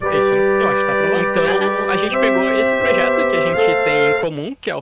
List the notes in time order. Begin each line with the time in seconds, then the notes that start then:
0.00 G3 G4 B4 D5
2.10 C4 C5 E5
2.81 B3
3.52 A3 A4 F5